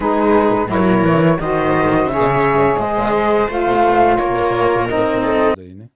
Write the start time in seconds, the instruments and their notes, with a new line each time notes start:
0.00 cello G#3, saxophone D#4, viola G#4, flute B4
0.67 cello F#3, saxophone E4, viola A#4, flute C#5
1.02 cello E3
1.39 cello D#3, saxophone F#4, viola C5, flute D#5
2.06 cello C#3, saxophone G#4, viola C#5, flute E5
2.78 cello G#3, viola C5, flute D#5
3.48 cello A3, saxophone F4, flute F5
4.17 cello A#3, viola A#4, flute C#5
4.88 cello C4, saxophone D#4, flute D#5
5.22 viola A4